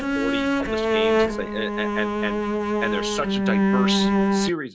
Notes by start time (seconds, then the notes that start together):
0.00 C#4
0.66 A3
1.28 G#3
3.23 G3